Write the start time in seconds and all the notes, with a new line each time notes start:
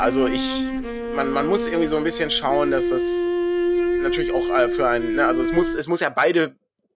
0.00 C4
0.83 A#3
2.49 F4
4.99 E4